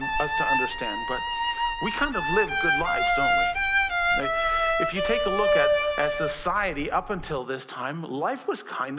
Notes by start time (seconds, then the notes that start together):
0.00 A5
0.70 A#5
2.12 A5
2.47 G5
2.85 F5
3.54 G5
3.89 F5
4.22 E5
4.95 D5